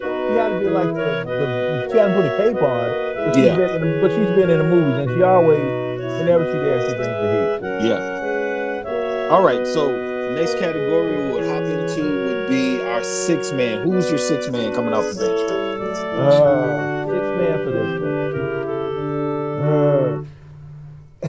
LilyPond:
<<
  \new Staff \with { instrumentName = "clarinet" } { \time 4/4 \tempo 4 = 95 b'4. cis''8 dis''4 e''4 | dis''4 e''8 dis''8 cis''2 | b'4. cis''8 dis''4 e''4 | fis''2 e''4 dis''4~ |
dis''2 cis''2~ | cis''2 d''4 b'4 | cis''4 d''4 fis''4 b'4 | c''8 b'8 ais'8 a'2~ a'8 | }
  \new Staff \with { instrumentName = "clarinet" } { \time 4/4 fis'4 gis'8 ais'8 b'4 cis''4 | b'2. ais'4 | fis'2 b'2 | ais'4 b'4 cis''4 b'4~ |
b'2. ais'4~ | ais'2 b'4 fis'8 gis'8 | a'2~ a'16 g'16 fis'8 g'4~ | g'2. fis'4 | }
  \new Staff \with { instrumentName = "horn" } { \time 4/4 dis'4 e'4 fis'2~ | fis'4 e'8 fis'8 gis'4 fis'8 e'8 | dis'4. e'8 fis'4 gis'4 | cis'2 fis'2~ |
fis'4 gis'2 fis'4~ | fis'2. d'4 | e'4 a4 d'2 | c'8 d'8 e'4 d'2 | }
  \new Staff \with { instrumentName = "tuba" } { \time 4/4 b4 e4 b4 ais4 | b8 ais8 gis8 fis8 e4 fis4 | b,2 b8 ais8 gis4 | fis4 gis4 ais4 b4~ |
b8 ais8 gis8 fis8 e4 fis4~ | fis2 b2 | a8 g8 fis8 e8 d4 g8 fis8 | e8 d8 cis4 d2 | }
>>